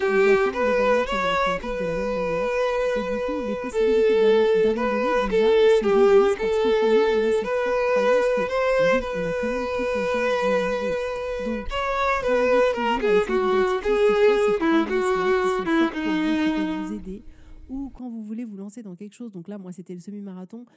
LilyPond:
\new Staff \with { instrumentName = "violin" } { \time 4/4 \tempo 4 = 113 g'4 b'4 cis''4 b'4~ | b'2. a'4~ | a'4 b'4 a'4 g'4 | a'2 b'2 |
c''4 b'2.~ | b'2 cis''4 b'4 | ais'8 gis'8 fis'4 gis'4. e'8 | fis'4. e'8 dis'2 | }